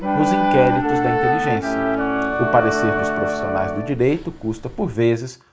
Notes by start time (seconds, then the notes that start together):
0.00 G3 D4 B4 G5
0.81 A3 A4 F#5
1.19 B3
1.56 A2 C#4 G4 E5
1.96 F#4 D5
2.37 D3 A3